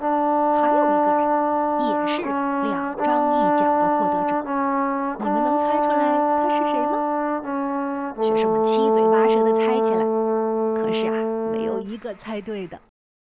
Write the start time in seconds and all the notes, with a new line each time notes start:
0.00 D4
2.23 C#4
2.98 D4
4.44 C#4
5.23 D4
7.42 C#4
8.15 A3